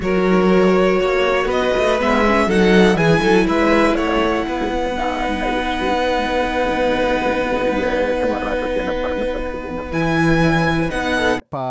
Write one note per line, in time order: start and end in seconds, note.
0.01 1.00 F#3
0.01 1.99 F#4
0.01 0.99 A#4
0.01 1.50 C#5
0.99 1.45 A#3
0.99 1.46 C#5
1.45 1.70 B3
1.45 2.45 B4
1.45 1.99 D#5
1.76 2.01 A3
1.99 2.47 G#3
1.99 2.23 B3
1.99 2.50 E5
2.26 2.49 C#4
2.47 2.95 F#3
2.47 2.95 D#4
2.47 2.97 A4
2.47 2.97 F#5
2.95 3.20 E3
2.95 4.93 E4
2.95 3.21 G#4
2.95 3.46 G#5
3.21 3.47 F#3
3.21 3.46 A4
3.47 3.95 G#3
3.47 3.96 B4
3.47 3.97 E5
3.95 4.45 A3
3.95 4.45 C#5
3.95 9.92 F#5
4.47 9.91 B3
4.47 11.15 B4
4.97 9.91 D#4
9.91 10.91 E3
9.91 10.89 E4
9.91 10.90 G#5
10.89 11.40 B3
10.89 11.39 D#4
10.89 11.40 F#5
11.15 11.40 A4